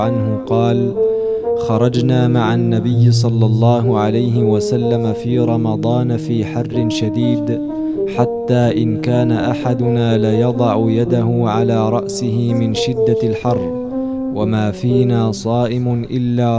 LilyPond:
\new Staff \with { instrumentName = "tuba" } { \time 4/4 \tempo 4 = 125 c'4 g4 a4 ais4 | dis4 f4 ais,2 | g4 gis4 ais4 dis4~ | dis2 dis'4 d'4 |
dis'8 g8 ais4 dis4 dis'8 d'8 | c'8 ais8 gis8 ais8 c'4 f4 | g2 c'8 ais8 a4 | b4 c'4 fis4 g4 | }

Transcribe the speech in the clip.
عنه قال خرجنا مع النبي صلى الله عليه وسلم في رمضان في حر شديد حتى إن كان أحدنا ليضع يده على رأسه من شدة الحر وما فينا صائم الا